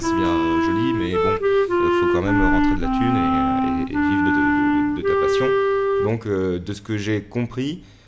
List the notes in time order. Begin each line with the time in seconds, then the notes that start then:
0.01 E4
1.11 A4
1.40 G4
1.67 F4
2.22 D4
2.79 C4
3.90 D4
5.01 G4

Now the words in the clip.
c'est bien euh, joli, mais bon, il faut quand même rentrer de la thune et, et- et vivre de, de- de- de ta passion. Donc, euh, de ce que j'ai compris,